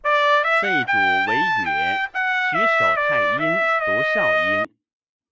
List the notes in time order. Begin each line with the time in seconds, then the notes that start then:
0.04 D5
0.44 E5
0.63 F#5
0.87 G5
1.27 A5
1.65 G5
2.14 F#5
2.54 E5
2.96 D5
3.39 E5
3.80 D#5